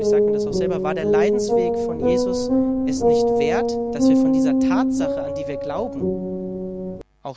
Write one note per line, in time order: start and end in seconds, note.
0.00 0.50 G#3
0.52 1.01 F#3
1.01 1.49 G#3
1.49 1.99 A#3
2.01 2.49 B3
2.49 2.99 C4
3.00 3.98 A#3
3.98 4.98 C4
4.99 5.99 C#4
6.00 7.00 F#3